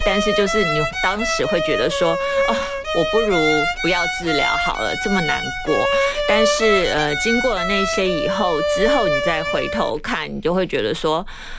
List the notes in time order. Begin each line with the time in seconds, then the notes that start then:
0.00 D#5
0.46 E5
0.92 F#5
1.18 E5
1.43 D#5
1.89 C#5
2.83 D#5
3.29 F5
3.76 F#5
4.26 F5
4.74 F#5
5.66 C#5
6.14 D5
6.59 E5
6.84 F#5
6.98 G5
7.07 F#5
7.56 E5
8.05 D5